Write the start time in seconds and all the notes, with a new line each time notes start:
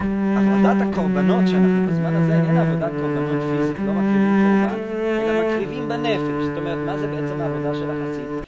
0.00 G3
0.95 F#3
1.87 E3
2.80 D3
3.77 G3
4.69 A3
5.61 D3